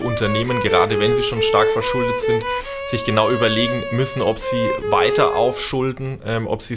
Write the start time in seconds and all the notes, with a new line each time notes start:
0.00 D5
0.22 C#5
0.47 B4
0.66 A4
0.89 G#4
1.35 A4
1.79 B4
2.21 A4
2.41 B4
2.63 C#5
4.40 C5
4.81 G#4